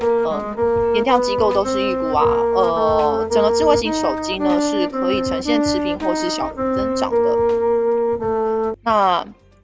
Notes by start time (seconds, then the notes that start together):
0.00 A#3
0.30 G#3
0.55 A#3
1.06 B3
1.63 C4
2.18 A#3
2.74 A3
3.29 A#3
3.83 D#4
4.38 D4
4.91 C4
5.43 D4
5.99 D#4
6.56 C4
7.10 A#3
8.19 A3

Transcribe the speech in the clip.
呃研调机构都是预估啊，呃整个智慧型手机呢是可以呈现持平或是小幅增长的。那